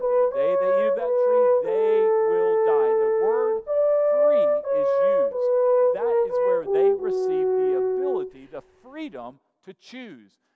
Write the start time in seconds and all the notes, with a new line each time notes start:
0.00 B4
0.31 C#5
0.98 B4
1.64 A4
3.66 D5
4.63 C#5
5.31 B4
5.98 A#4
6.29 B4
6.65 G4
6.98 F#4